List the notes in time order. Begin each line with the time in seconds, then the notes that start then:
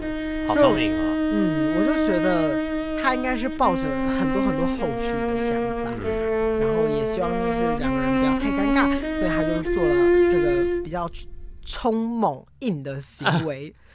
0.00 D#4
3.60 C4
4.78 A#3
6.03 A3
7.21 A#3
7.81 C4
8.40 C#4
9.02 D#4
9.64 F4